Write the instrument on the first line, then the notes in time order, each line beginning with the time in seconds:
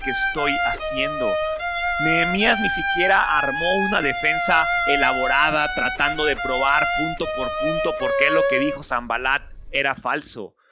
violin
0.00 G5
0.36 F5
0.79 D#5
1.59 F5
2.39 G5
3.20 G#5
3.99 F5
5.57 F#5
5.99 F5
6.15 F#5
6.37 F5
7.22 D#5
7.99 C#5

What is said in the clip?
que estoy haciendo. Nehemías ni siquiera armó una defensa elaborada tratando de probar punto por punto por qué lo que dijo Zambalat era falso.